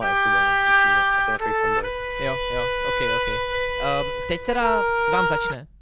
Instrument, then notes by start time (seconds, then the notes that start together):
oboe
0.00 G4
1.39 A4
1.82 B4
4.61 A#4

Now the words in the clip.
a Esuba, no, upřímně. Já jsem takový fanboy. Jo, jo, ok, ok. Um, teď teda vám začne